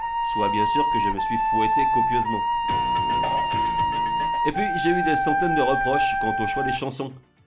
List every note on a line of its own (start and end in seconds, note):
0.00 1.13 A#5
1.15 2.24 A5
2.24 4.51 A#5
4.52 6.79 G5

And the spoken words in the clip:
soit bien sûr que je me suis fouetté copieusement. Et puis j'ai eu des centaines de reproches quant au choix des chansons.